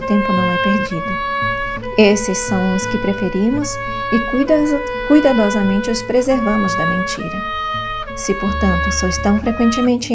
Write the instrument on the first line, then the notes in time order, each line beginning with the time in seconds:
oboe
0.00 C5
0.89 C#5
1.81 B4
3.60 C#5
4.45 B4
6.28 C#5
7.18 D#5
8.06 C#5
9.44 D#5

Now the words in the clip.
tempo não é perdido. Esses são os que preferimos e cuidadosamente os preservamos da mentira. Se, portanto, sois tão frequentemente